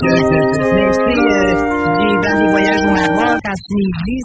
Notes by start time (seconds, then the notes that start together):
0.00 C4 D#4 G4 D#5
0.57 G#4 C5
1.12 D4 G4 A#4 F5
1.69 F4
2.26 D#4 G5
2.82 D4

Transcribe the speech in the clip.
Mais tu sais, euh, j'ai vendu des voyages au Maroc, en Tunisie.